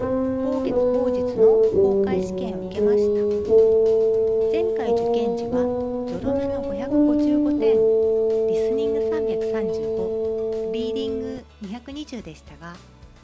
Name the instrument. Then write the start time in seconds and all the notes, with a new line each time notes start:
tuba
0.00 C4
0.70 B3
1.36 A3
1.74 G3
2.10 F#3
2.74 G#3
3.47 A3
4.85 A#3
5.51 B3
6.24 C#4
6.90 D4
7.58 A3